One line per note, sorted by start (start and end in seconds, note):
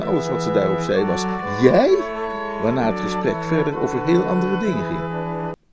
0.00 0.92 E3
0.00 0.92 B3
0.00 0.93 G#4
0.00 0.93 E5
0.92 1.39 F#3
0.92 1.86 F#4
0.92 1.40 A4
0.92 1.86 D5
1.41 1.84 G#3
1.41 1.87 B4
1.84 2.30 A3
1.84 2.78 E4
1.84 2.78 C#5
1.84 2.10 C#5
2.12 4.65 A4
2.31 2.77 G#3
2.80 3.24 F#3
2.80 3.25 D4
2.80 3.25 D5
3.24 3.70 E3
3.24 3.71 E4
3.24 3.70 C#5
3.70 4.63 D3
3.70 4.63 F#4
3.70 5.54 B4
4.63 5.54 E3
4.63 5.09 E4
4.63 5.54 G#4
5.10 5.54 D4